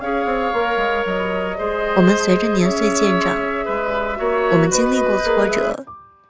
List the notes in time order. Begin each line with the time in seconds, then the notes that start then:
0.00 C#4 G#4 C#5 F5
0.25 C4
0.53 A#3 A#4
0.77 G#3
1.05 F#3 D#5
1.57 G#3 G#4 C5
2.60 C#4 C#5 E5
3.65 G#3 B4
4.16 A#3 F#4 C#5
4.70 B3 B4 D#5
5.23 A#3 G#4
5.48 G#3 E5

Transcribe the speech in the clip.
我们随着年岁渐长，我们经历过挫折，